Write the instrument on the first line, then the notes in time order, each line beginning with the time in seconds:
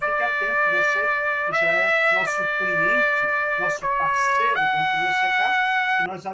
trumpet
0.01 D5
1.52 E5
2.26 D5
3.81 C#5
4.55 F#5